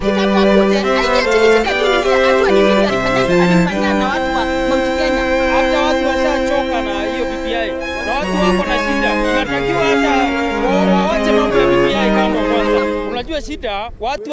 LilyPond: <<
  \new Staff \with { instrumentName = "violin" } { \time 4/4 \tempo 4 = 146 d''2 e''4 f''4 | g''8 f''8 e''4 d''4 e''4 | a''4 g''2.~ | g''1~ |
g''2. gis''4 | ais''4 gis''4. fis''8 f''4~ | f''2 dis''2 | cis''4 dis''4 c''2 | }
  \new Staff \with { instrumentName = "violin" } { \time 4/4 b'2 c''2 | d''4 c''4 b'4 c''4~ | c''4 b'4 c''2~ | c''1~ |
c''1 | cis''2 c''4 gis'4~ | gis'4 ais'2 gis'4~ | gis'4 ais'4 gis'2 | }
  \new Staff \with { instrumentName = "viola" } { \time 4/4 g'2. a'4 | g'1 | f'8 e'8 d'4 e'2~ | e'1~ |
e'1 | fis'8 f'8 dis'8 cis'8 dis'4 cis'4~ | cis'2. c'4 | f'4 dis'2. | }
  \new Staff \with { instrumentName = "cello" } { \time 4/4 g2 c'8 b8 a4 | b4 c'4 g4 c4 | f4 g4 c'2~ | c'1~ |
c'1 | fis4 gis2 cis4 | cis'8 c'8 ais8 gis8 fis4 gis4 | cis4 g4 gis2 | }
>>